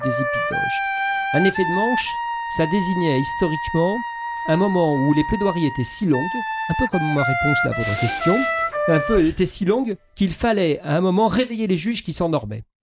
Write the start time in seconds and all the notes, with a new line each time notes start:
0.00 D5
0.51 G5
1.53 A5
2.04 A#5
6.12 A5
6.92 G5
7.17 F5
7.71 E5
7.96 F5
8.08 G5
8.20 E5
8.72 D5